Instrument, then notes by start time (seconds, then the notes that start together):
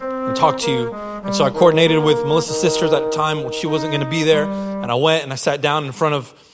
bassoon
0.00 C4
0.61 A#3
0.90 G#3
1.22 G3
1.53 D#3
1.84 A#3
2.46 D#3
3.65 D#4
4.31 G3